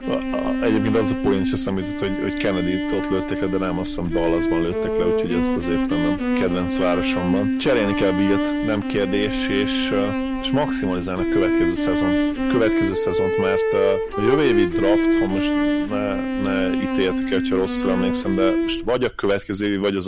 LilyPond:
\new Staff \with { instrumentName = "viola" } { \time 4/4 \tempo 4 = 102 c'2. d'4~ | d'2. e'4 | a4 b8 c'8 d'8 b8 c'4~ | c'4 d'2 c'4~ |
c'2. e'4 | d'4 c'8 e'8 a'2 | g'8 f'8 e'4 d'4 c'4~ | c'2 b4 e'4 | }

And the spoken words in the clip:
egyébként az a poén is eszembe hogy, hogy kennedy ott lőttek le, de nem azt hiszem Dallasban lőttek le, úgyhogy ez az éppen nem kedvenc városomban. Cserélni kell Bilt, nem kérdés, és és maximalizálni a következő szezont. A következő szezont, mert a jövő évi draft, ha most ne, ne ítéltek el, hogyha rosszul emlékszem, de most vagy a következő évi, vagy az